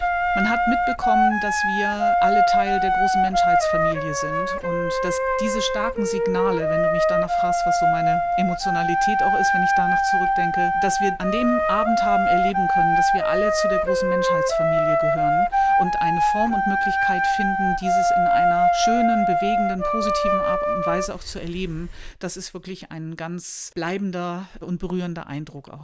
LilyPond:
\new Staff \with { instrumentName = "flute" } { \time 4/4 \tempo 4 = 91 f''4. fis''8 gis''4 f''4 | fis''4 f''8 dis''8 cis''4 c''4~ | c''4 ais'4 dis''4 f''4~ | f''4 g''2.~ |
g''4 dis''4 f''4 g''4 | dis''4 c''4 e''4 f''8 g''8 | gis''4 g''2 f''4~ | f''2 d''2 | }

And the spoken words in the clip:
Man hat mitbekommen, dass wir alle Teil der großen Menschheitsfamilie sind und dass diese starken Signale, wenn du mich danach fragst, was so meine Emotionalität auch ist, wenn ich danach zurückdenke, dass wir an dem Abend haben erleben können, dass wir alle zu der großen Menschheitsfamilie gehören und eine Form und Möglichkeit finden, dieses in einer schönen, bewegenden, positiven Art und Weise auch zu erleben. Das ist wirklich ein ganz bleibender und berührender Eindruck auch.